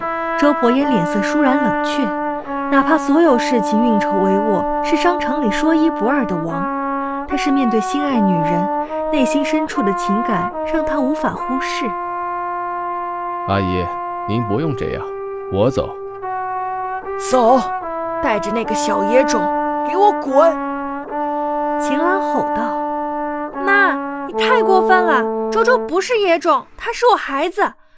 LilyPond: \new Staff \with { instrumentName = "trombone" } { \time 4/4 \tempo 4 = 74 e'4 d'2 cis'4 | d'1 | cis'4 fis'4 d'4 dis'4 | f'4 dis'4 f'2~ |
f'2 g'2 | fis'4 g'8 fis'8 e'4 d'4~ | d'4 cis'4 d'2~ | d'4 cis'4 a2 | }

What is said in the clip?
周伯言脸色倏然冷却。哪怕所有事情运筹帷幄，是商场里说一不二的王，但是面对心爱女人，内心深处的情感让他无法忽视。阿姨，您不用这样，我走。走，带着那个小野种。给我滚！秦岚吼道：“妈，你太过分了！周周不是野种，他是我孩子，